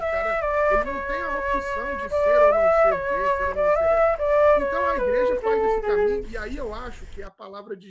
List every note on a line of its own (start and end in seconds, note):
0.00 0.41 E5
0.41 0.83 D5
0.84 2.09 C#5
2.10 2.51 D5
2.51 2.91 E5
2.91 3.53 C#5
3.55 3.75 D5
3.75 4.17 E5
4.18 4.58 D5
4.58 4.98 C#5
4.98 5.39 B4
5.42 5.82 A4
5.82 6.23 G#4